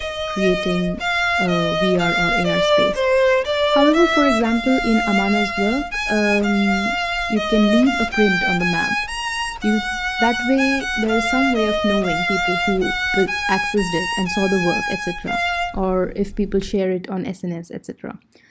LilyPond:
\new Staff \with { instrumentName = "violin" } { \time 4/4 \tempo 4 = 122 dis''2 f''4 dis''4 | f''4 d''4 c''4 d''4 | e''4 f''2. | gis''4 f''2 dis''4 |
f''8 g''4 gis''4 ais''4 fis''8~ | fis''4. gis''8 fis''8 f''4 dis''8~ | dis''8 f''4. fis''4 gis''4 | ais''4 gis''2 f''4 | }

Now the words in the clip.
creating a VR or AR space. However, for example, in Amano's work, um, you can leave a print on the map. You that way there is some way of knowing people who accessed it and saw the work etc or if people share it on sns etc